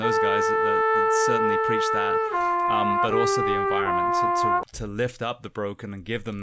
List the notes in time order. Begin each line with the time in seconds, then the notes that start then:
0.02 A4
2.31 F4
3.09 G4
3.85 F4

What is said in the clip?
those guys that, that, that certainly preach that. Um, but also the environment to, to, to lift up the broken and give them